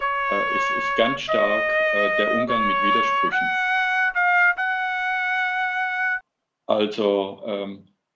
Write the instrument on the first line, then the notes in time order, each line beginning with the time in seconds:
trumpet
0.00 C#5
1.27 D#5
2.47 C#5
3.31 F#5
4.14 F5
4.56 F#5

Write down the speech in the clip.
äh, ist, ist ganz stark äh, der Umgang mit Widersprüchen. Also ähm,